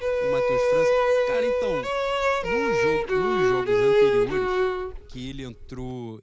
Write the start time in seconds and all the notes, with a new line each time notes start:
0.00 B4
1.83 C#5
2.43 A#4
3.08 F#4
3.66 G#4
4.30 F#4